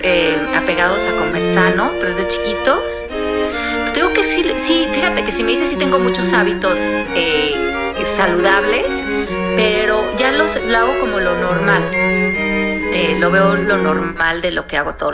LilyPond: <<
  \new Staff \with { instrumentName = "violin" } { \time 4/4 \tempo 4 = 136 g''2 f''4 dis''4 | d''2. dis''4 | f''4 g''4 gis''2~ | gis''4 ais''2 gis''4 |
fis''4 f''4 dis''4 cis''4 | fis''4 cis''4 dis''4 e''4 | fis''8 e''8 dis''4 cis''2 | dis''4 b'4 cis''4 ais'4 | }
  \new Staff \with { instrumentName = "violin" } { \time 4/4 ais'4 c''2 a'4 | ais'2. gis'4 | ais'2 c''2 | cis''2. c''4 |
ais'4 gis'8 ais'8 c''8 ais'8 gis'4 | fis'8 gis'8 ais'4 b'2 | cis''4. b'4. ais'8 gis'8 | ais'4 gis'2 fis'4 | }
  \new Staff \with { instrumentName = "viola" } { \time 4/4 dis'2 f'2~ | f'2. dis'4 | ais4 dis'2. | f'4 fis'4 f'4 dis'4 |
cis'8 dis'8 f'8 g'8 gis'4 f'8 dis'8 | cis'4 fis'2 gis'4 | fis'4. gis'16 a'16 gis'4 fis'4 | dis'2 cis'2 | }
  \new Staff \with { instrumentName = "cello" } { \time 4/4 dis'8 d'8 c'8 ais8 a4 f4 | ais2. c'4 | d'4 dis'4 c'4 gis4 | cis'4 fis2 gis4 |
ais8 c'8 cis'4 gis4 cis'8 b8 | ais8 gis8 fis4 b4 ais8 gis8 | ais4 b4 e4 fis4 | g4 gis8 fis8 f4 fis4 | }
>>